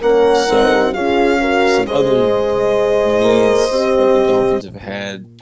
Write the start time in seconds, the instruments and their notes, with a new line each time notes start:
0.00 bassoon A#3, horn C#4 A#4, violin F#5
0.46 bassoon C4, horn D#4
0.93 bassoon C#4, horn F4 G#4, violin F5
1.40 horn F#4 A#4
1.85 bassoon G#3, horn G#4 C5, violin D#5
3.22 bassoon A#3
3.70 bassoon C4, horn G4